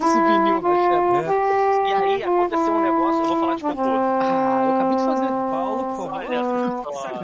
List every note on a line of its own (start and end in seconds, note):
0.00 0.59 E4
0.59 1.22 F4
1.26 2.19 G4
2.21 2.48 F4
2.48 3.57 E4
3.59 3.72 D4
3.72 6.22 C4
6.25 6.84 B3